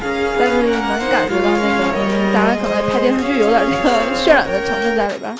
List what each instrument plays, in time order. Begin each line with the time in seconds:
0.00 viola C#4, cello C#4, violin G#4 F5
0.35 cello B3
0.63 cello A#3, violin A#4 F#5
0.98 viola D#4, violin C5
1.29 cello G#3, viola F4, violin C#5 F5
1.61 viola C#4
1.92 cello G3, viola A#4, violin D#5
2.53 cello G#3, viola G#4, violin C5
3.17 cello C#4, violin C#5 F5
3.81 cello C4
4.44 cello A#3, viola A#4, violin G5